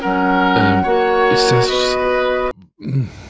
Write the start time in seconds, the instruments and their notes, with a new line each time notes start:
0.00 bassoon F#3, clarinet C#4, oboe A#4, flute F#5
0.82 bassoon A#3, clarinet F#4, oboe C#5
1.67 bassoon B3, oboe B4, flute D#5